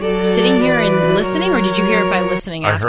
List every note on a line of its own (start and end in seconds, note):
0.00 0.60 F#3
0.00 2.40 F#4
0.00 0.60 A4
0.00 1.21 D5
0.60 1.22 E3
0.60 1.20 B4
1.21 2.40 F#3
1.21 2.40 A#4
1.21 2.40 C#5